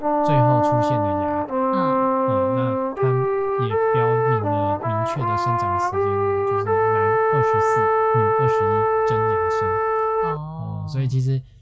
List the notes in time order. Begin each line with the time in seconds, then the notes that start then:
0.00 D4
1.48 C4
2.96 G4
3.70 A4
4.42 D4
4.81 E4
5.20 F4
5.92 G4
6.65 A4